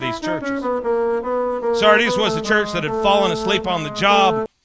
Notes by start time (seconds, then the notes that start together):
0.00 E4
0.22 D#4
0.41 C#4
0.61 B3
0.83 A#3
1.22 B3
1.61 A#3
2.04 B3
2.23 A3
2.43 G#3
2.85 A3
3.63 G#3
4.07 A3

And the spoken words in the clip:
these churches. Sardis was the church that had fallen asleep on the job,